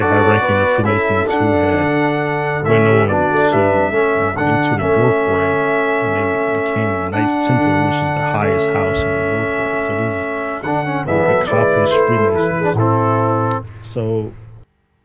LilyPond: <<
  \new Staff \with { instrumentName = "trumpet" } { \time 4/4 \tempo 4 = 141 d''2 e''4 fis''4~ | fis''2~ fis''16 e''4 d''8.~ | d''16 e''2 fis''4 e''8.~ | e''1~ |
e''8. fis''2. e''16~ | e''1~ | e''4 fis''4 e''4 d''4 | c''4 b'4 a'2 | }
  \new Staff \with { instrumentName = "horn" } { \time 4/4 a'4 b'4 a'2~ | a'2~ a'8. g'8 fis'8.~ | fis'16 b'4 a'2~ a'8.~ | a'1~ |
a'1~ | a'1~ | a'2 gis'8 a'8 b'4~ | b'8 a'4 gis'8 e'2 | }
  \new Staff \with { instrumentName = "trombone" } { \time 4/4 fis'2 e'4 d'4~ | d'2~ d'16 cis'4 d'8.~ | d'4~ d'16 cis'4 d'4 cis'8.~ | cis'1~ |
cis'8. d'2. cis'16~ | cis'1~ | cis'4 d'8 cis'8 b4 e'4~ | e'4.~ e'16 d'16 c'2 | }
  \new Staff \with { instrumentName = "tuba" } { \time 4/4 d'8 cis'8 b4 cis'4 d'4 | d2~ d16 a4 b8 a16~ | a16 g4 a4 d4 a8.~ | a1~ |
a8. d'4 d2 a16~ | a1~ | a4 d4 e8 fis8 gis4 | a4 e4 a,2 | }
>>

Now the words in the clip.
say high ranking or Freemasons who had went on to um, into the York Rite and they became Knights Templar, which is the highest house in New York, right? So these are accomplished Freemasons. So